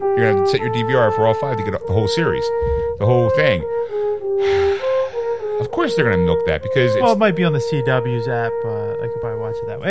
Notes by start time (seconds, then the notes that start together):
0.00 G4
0.58 A4
1.80 A#4
2.99 C5
3.59 A#4
3.89 G#4
4.20 G4
4.79 C5
5.12 A#4
5.39 G#4
5.69 A#4
6.59 C5
7.21 A#4